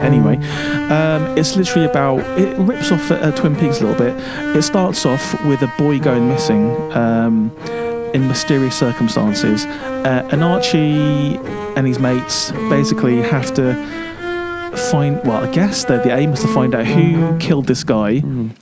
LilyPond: \new Staff \with { instrumentName = "double bass" } { \time 4/4 \tempo 4 = 110 d4 d'4 c'4 b4 | c'4 d'4 c'8 ais8 c'4 | d'4 dis'2 dis4~ | dis2 ais4 dis'4~ |
dis'4 d'4 c'4 b4 | c'4 gis4 dis'4 a4 | ais8 c'8 d'8 e'8 f'4 b4 | c'4 b4 a4 d8 e8 | }